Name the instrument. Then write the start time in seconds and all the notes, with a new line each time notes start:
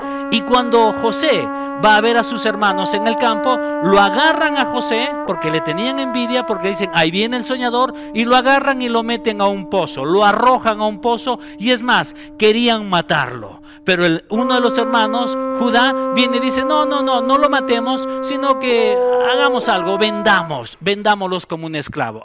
trombone
0.00 C#4
2.65 D4
5.30 E4
7.04 D4
14.33 C4
18.73 B3
19.63 E4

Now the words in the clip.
Y cuando José va a ver a sus hermanos en el campo, lo agarran a José porque le tenían envidia, porque dicen, ahí viene el soñador, y lo agarran y lo meten a un pozo, lo arrojan a un pozo, y es más, querían matarlo. Pero uno de los hermanos, Judá, viene y dice, no, no, no, no lo matemos, sino que hagamos algo, vendamos, vendámoslos como un esclavo.